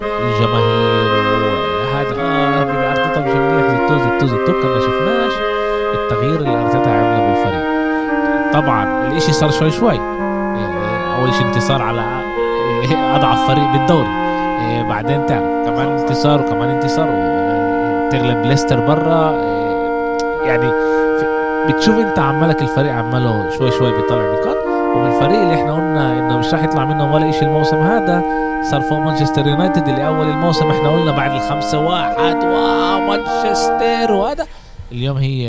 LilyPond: <<
  \new Staff \with { instrumentName = "flute" } { \time 4/4 \tempo 4 = 56 dis''2 f''2 | dis''2 f''4 g''4~ | g''4 gis''2. | g''4 gis''4 f''2~ |
f''2. g''4~ | g''2 dis''4 f''4 | g''1~ | g''4 f''2 g''4 | }
  \new Staff \with { instrumentName = "oboe" } { \time 4/4 c''2 cis''8 c''8 ais'4 | c''2 ais'2 | c''2 cis''4 c''4~ | c''2 ais'2~ |
ais'1~ | ais'1~ | ais'1 | c''2 ais'2 | }
  \new Staff \with { instrumentName = "clarinet" } { \time 4/4 gis'2. g'8 f'8 | g'4 gis'4 f'4 dis'4~ | dis'4 f'2. | dis'2 d'2~ |
d'2. dis'4~ | dis'2 g'4 f'4 | dis'1~ | dis'2 d'4 ais4 | }
  \new Staff \with { instrumentName = "bassoon" } { \time 4/4 gis8 ais8 c'8 gis8 cis'8 c'8 cis'4 | c'4 gis4 d'4 dis'8 d'8 | c'8 ais8 gis8 g8 f8 g8 gis8 ais8 | c'4 f4 ais2~ |
ais2. dis4~ | dis2 dis'4 d'4 | dis'4 dis2 dis'8 d'8 | c'8 ais8 gis4 ais4 dis4 | }
>>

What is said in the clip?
الجماهير وهذا آه بدي أرتيتا مش منيح زتو زتو زتو كان ما شفناش التغيير اللي أرتيتا عمله بالفريق. طبعا الإشي صار شوي شوي. أول شيء انتصار على إيه، أضعف فريق بالدوري. إيه، بعدين تعرف كمان. انتصار وكمان انتصار وتغلب ليستر برا. إيه، يعني بتشوف انت عمالك الفريق عماله شوي شوي بيطلع نقاط ومن الفريق اللي إحنا قلنا إنه مش راح يطلع منهم ولا شيء الموسم هذا صار فوق مانشستر يونايتد اللي أول الموسم إحنا قلنا بعد الخمسة واحد واو مانشستر وهذا. اليوم هي